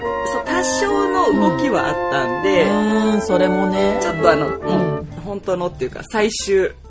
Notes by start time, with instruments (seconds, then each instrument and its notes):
0.00 tuba A#3, trombone F4, horn C#5, trumpet A#5
0.45 tuba C4, trombone D#4, horn C5, trumpet A5
0.86 tuba D4, trombone F4, horn A#4, trumpet A#5
1.30 trombone C4, tuba E4, horn C5
1.75 trombone F4, trumpet A5
1.96 tuba F4
2.41 tuba D4, horn D5
2.83 tuba C#4, trombone E4, horn A4
3.04 trumpet G5
3.28 tuba D4, trombone D4, trumpet F#5
3.73 tuba G3, horn B4, trumpet E5
4.16 tuba A3, trombone C#4, horn A4
4.39 horn G4
4.58 tuba D3, trombone A3, horn F#4, trumpet D5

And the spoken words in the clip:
そう多少の動きはあったんうで、ーん、それもね。ちょっとあの、うんもう、うん本当のっていうか最終